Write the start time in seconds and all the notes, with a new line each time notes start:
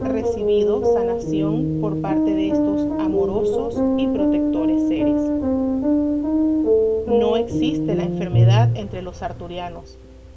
0.00 C4
0.21 A#3
0.39 G#3
0.81 A#3
1.23 D#3
2.06 D#4
2.49 D4
2.89 D#4
3.11 G3
3.33 G#3
3.52 A#3
3.75 C4
4.17 D4
4.55 D#4
4.99 D4
5.41 C4
5.82 D4
6.23 D#4
6.64 A3
7.07 A#3
7.50 D#3
7.89 F3
8.31 A#2